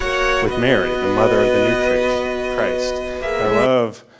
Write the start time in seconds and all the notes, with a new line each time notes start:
0.00 A#3 F#4 C#5 F#5
0.46 B3 B4 D#5
3.20 A#3 G#4 E5
3.47 G#3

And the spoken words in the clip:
with Mary, the mother of the new creation of Christ. And I love